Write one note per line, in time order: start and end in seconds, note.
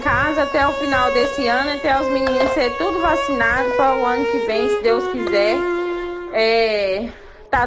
0.00 1.94 C#5
1.94 2.59 C5
2.60 3.56 C#5
3.56 3.86 B4
3.86 4.51 A#4
4.52 4.84 G#4
4.87 5.17 F#4
5.17 6.46 F4